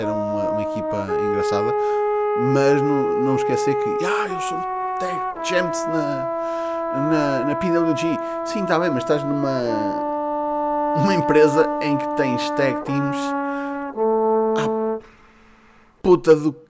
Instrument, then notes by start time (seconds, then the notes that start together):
trombone
0.00 D#4
1.07 G#4
4.29 F#4
5.35 E4
9.64 D4
12.87 C#4
13.93 A3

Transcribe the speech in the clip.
era uma, uma equipa engraçada mas não, não esquecer que ah, eles são tag champs na, na, na PWG. Sim, está bem, mas estás numa uma empresa em que tens tag teams à puta do